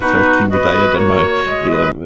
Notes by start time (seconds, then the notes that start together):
0.00 B2 D#4 F#4 B4
0.47 B3 F#4 B4 D#5
0.94 A#3 C#5
1.45 G#3 D#5
1.71 B4